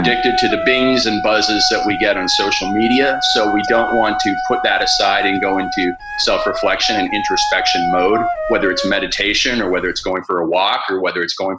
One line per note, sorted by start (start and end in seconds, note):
0.00 0.50 F#5
0.50 1.02 E5
1.03 2.08 F#5
2.08 2.60 G#5
2.60 5.99 F#5
5.99 6.25 G#5
6.26 6.52 D#5
6.52 6.78 E5
6.79 7.06 F#5
7.07 7.56 G#5
7.56 8.08 F#5
8.09 8.35 F5
8.35 8.59 D#5
8.59 9.12 C#5